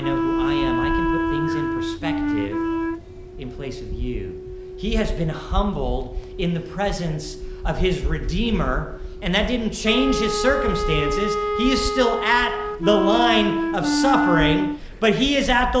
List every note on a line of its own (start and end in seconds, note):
0.00 1.96 E4
2.00 2.48 D4
2.48 2.97 E4
2.97 9.84 F#4
9.84 12.79 G#4
12.79 13.77 E4
13.79 14.78 D4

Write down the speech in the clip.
know who I am, I can put things in perspective in place of you. He has been humbled in the presence of his Redeemer, and that didn't change his circumstances. He is still at the line of suffering, but he is at the